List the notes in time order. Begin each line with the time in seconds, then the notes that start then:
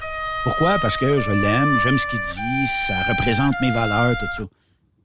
0.00 D#5
1.16 D5
2.36 G5
3.51 F5